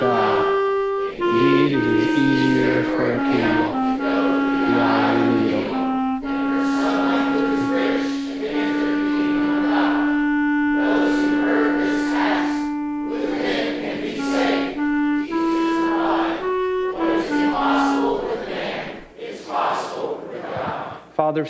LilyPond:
\new Staff \with { instrumentName = "clarinet" } { \time 4/4 \tempo 4 = 106 g'2 f'4 dis'4~ | dis'4. cis'8 dis'8 c'8 cis'4~ | cis'2 c'4 cis'4~ | cis'2. d'4~ |
d'1~ | d'1~ | d'4 cis'4 d'4 e'4~ | e'4 fis'4 e'8 d'8 cis'4 | }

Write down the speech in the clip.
God? Indeed, it is easier for a camel to go through the eye of a needle Father,